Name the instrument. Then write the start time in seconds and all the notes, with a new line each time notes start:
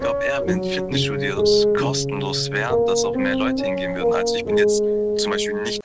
tuba
0.00 C#4
0.47 F#3
0.90 C#3
1.36 G#3
1.79 C#3
2.69 A#3
3.13 C4
3.58 C#4
4.01 A#3
4.46 G#3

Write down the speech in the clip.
glaube eher, wenn Fitnessstudios kostenlos wären, dass auch mehr Leute hingehen würden. Also ich bin jetzt zum Beispiel nicht